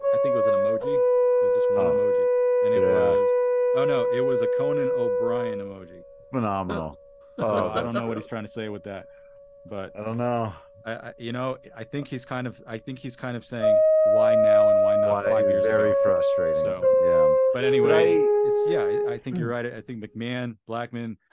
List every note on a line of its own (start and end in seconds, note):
0.00 0.80 C#5
0.81 5.76 B4
5.76 13.56 C#5
13.60 15.20 D#5
15.21 16.80 C#5
16.80 17.59 C5
17.59 19.19 G#4